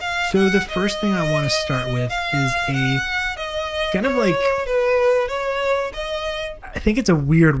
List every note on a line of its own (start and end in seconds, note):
0.00 0.32 F5
0.35 0.67 F#5
0.68 2.09 D#5
2.09 2.73 F5
2.73 3.36 F#5
3.36 4.00 D#5
4.02 4.66 C#5
4.66 5.28 B4
5.28 5.92 C#5
5.93 6.57 D#5